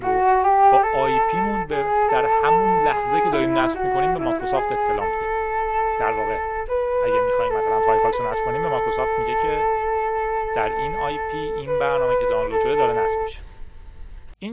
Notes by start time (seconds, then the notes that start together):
0.02 F#4
0.43 G4
0.83 A4
1.70 G#4
2.08 A4
2.91 G#4
3.32 E4
3.74 F#4
4.17 E4
4.39 F#4
4.56 G#4
4.99 A4
6.68 B4
7.50 A4
8.12 B4
8.31 A4
11.66 B4
12.50 A4